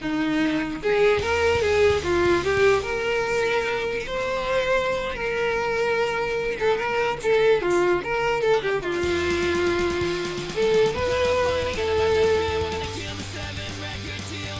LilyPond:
\new Staff \with { instrumentName = "violin" } { \time 4/4 \tempo 4 = 148 dis'2 gis'4 ais'4 | gis'4 f'4 g'4 ais'4~ | ais'2 c''2~ | c''8. ais'2.~ ais'16~ |
ais'16 a'8 ais'4 a'4 f'4 ais'16~ | ais'8. a'8 g'8 f'2~ f'16~ | f'2 a'4 b'4~ | b'4 a'2. | }